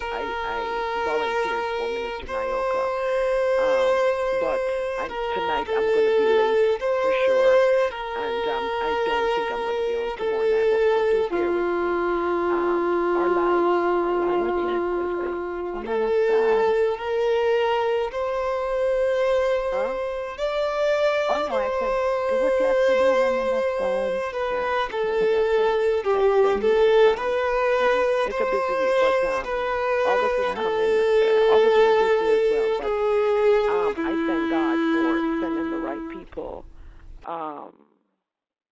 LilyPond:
\new Staff \with { instrumentName = "violin" } { \time 4/4 \tempo 4 = 53 ais'2 c''2~ | c''8 ais'8 a'4 c''4 ais'4~ | ais'4 a'4 f'2~ | f'2 a'4 ais'4 |
c''2 d''4 c''4~ | c''4. b'8 a'4 g'8 a'8 | b'4 c''4 b'4 a'4~ | a'4 gis'4 e'2 | }